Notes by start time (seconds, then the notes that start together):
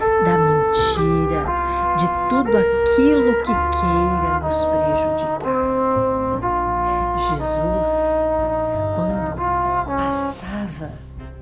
0.00 A4
0.96 G4
1.47 F4
2.45 A#4
3.46 F4
4.42 D#4
5.43 C4
6.42 F4
7.39 D#4
9.37 F4
9.86 C#4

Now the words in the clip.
da mentira, de tudo aquilo que queira nos prejudicar. Jesus, quando passava